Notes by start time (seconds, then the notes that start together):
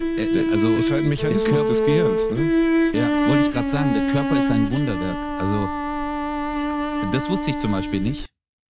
0.00 E4
1.18 A3
2.36 E4
2.93 D4
3.53 C#4
4.71 D4